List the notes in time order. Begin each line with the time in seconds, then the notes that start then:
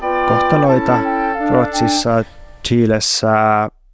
0.00 B3 F4 D5 G5
0.64 C#4 E4 A4 A5
1.04 G5
1.34 D4 F5
1.71 G5